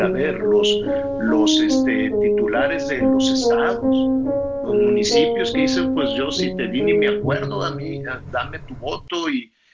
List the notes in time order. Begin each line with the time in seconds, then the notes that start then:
0.00 F#3
0.39 G#3
0.85 C#4
1.27 D#4
1.68 C4
2.10 G#3
2.55 C#4
2.99 C4
3.41 A#3
3.82 C4
4.25 C#4
4.66 G#3
5.10 A#3
5.53 C4
5.96 C#4
6.36 F#3
6.78 G#3
7.23 C#3